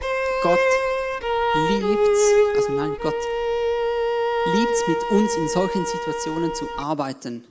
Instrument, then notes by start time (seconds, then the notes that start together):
violin
0.01 C5
1.21 A#4
1.81 G#4
2.97 A#4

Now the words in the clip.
Gott liebt's, also nein, Gott liebt's mit uns in solchen Situationen zu arbeiten.